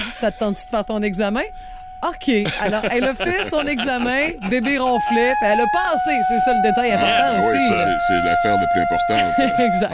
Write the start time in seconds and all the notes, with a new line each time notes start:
0.00 F#5
4.91 G#5
5.90 F#5
6.88 F5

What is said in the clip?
Ça te tente-tu de faire ton examen? OK. Alors, elle a fait son examen, bébé ronflait, puis elle a passé. C'est ça le détail important Ah oui, aussi. là. c'est- l'affaire la plus importante. Exact.